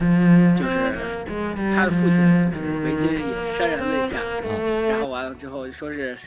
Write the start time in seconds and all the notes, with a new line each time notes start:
0.00 F3
0.61 C4
0.94 A#3
1.29 G#3
1.56 G3
1.89 F3
2.53 D#3
3.17 A#3
3.79 C4
4.12 A#3
4.42 A3